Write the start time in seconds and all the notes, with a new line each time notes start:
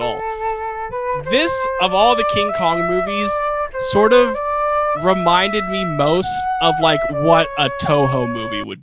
0.00 A4
0.90 B4
1.25 C5
1.86 D5
2.48 E5
3.06 D5
3.73 C5
4.34 D5
4.96 E5
6.21 F#5
6.80 E5
7.12 D5
7.42 C#5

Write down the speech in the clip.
all. This, of all the King Kong movies, sort of reminded me most of like what a Toho movie would